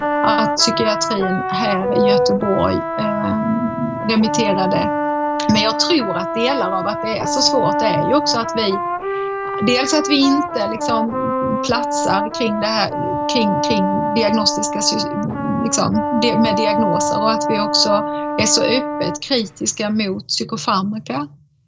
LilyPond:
\new Staff \with { instrumentName = "trombone" } { \time 4/4 \tempo 4 = 100 d'4 e'4 fis'4 b4 | e'2. d'4~ | d'2 e'2 | d'2 e'8 f'8 g'4~ |
g'4 f'8 e'8 d'8 c'4 d'8~ | d'8 e'4 d'2~ d'8~ | d'4. cis'4 d'4.~ | d'1 | }